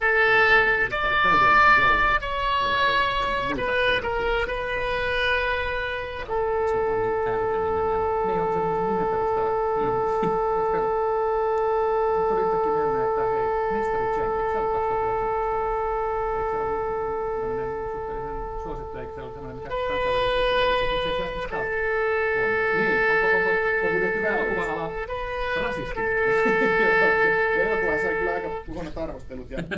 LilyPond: \new Staff \with { instrumentName = "oboe" } { \time 4/4 \tempo 4 = 67 a'4 d''4. cis''4. | b'8 ais'8 b'2 a'4~ | a'1~ | a'1~ |
a'1~ | a'2 b'2 | a'1 | b'4 a'2. | }